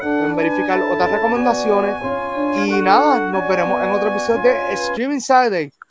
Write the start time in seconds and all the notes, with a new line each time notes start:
0.00 D4 A4 F#5
0.35 B4 G#5
0.68 E4 A4 A5
1.02 C#4
1.34 B3 F#4 D5 G#5
1.99 C#4 F4 C#5
2.34 D4
2.66 F#4 A4 F#5
3.32 C#4 D5 G#5
3.65 B3
4.31 C#4 F4 C#5
4.66 B4